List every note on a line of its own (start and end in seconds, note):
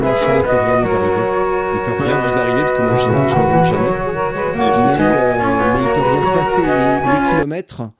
0.00 0.22 G#3
0.00 0.44 G#4
0.00 0.82 B4
0.00 0.43 E5
0.24 0.42 A#3
0.42 0.82 B3
0.42 5.39 F#4
0.42 0.83 D#5
0.82 2.05 F#3
0.82 2.05 A#4
0.82 2.07 C#5
2.05 2.88 B3
2.05 3.90 B4
2.05 3.12 D#5
2.89 3.10 B2
3.11 3.31 C#3
3.11 3.31 E5
3.31 3.50 D#3
3.31 3.72 F#5
3.50 3.71 E3
3.73 4.34 F#3
3.73 4.55 C#5
3.90 4.01 A#4
4.05 4.14 G#4
4.14 4.34 A#4
4.34 4.53 G#3
4.34 4.55 B4
4.53 4.95 A#3
4.53 4.97 C#5
4.53 4.96 F#5
4.96 5.39 B3
4.96 5.39 D#5
4.96 5.79 G#5
5.39 5.58 C#4
5.39 5.79 F4
5.39 5.99 C#5
5.58 5.79 B3
5.79 6.01 A#3
5.79 7.04 F#4
5.79 6.63 A#5
5.99 6.22 G#3
5.99 6.19 B4
6.22 6.62 F#3
6.22 6.42 C#5
6.44 6.64 A#4
6.62 7.03 B3
6.62 7.02 D#5
6.62 7.43 G#5
7.02 7.43 C#4
7.02 7.43 F4
7.02 7.23 C#5
7.25 7.43 B4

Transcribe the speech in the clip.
Longchamp, il peut rien nous arriver. Il peut rien vous arriver parce que moi, je n'y roule jamais. Mais, euh, mais il peut rien se passer. Et les kilomètres,